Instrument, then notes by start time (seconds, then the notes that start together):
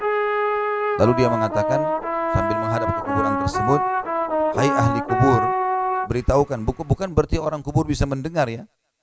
trombone
0.00 G#4
1.01 E4
1.50 D#4
2.02 E4
3.05 C#4
3.53 F#4
4.05 E4
4.29 D#4
4.57 C#4
5.08 F#4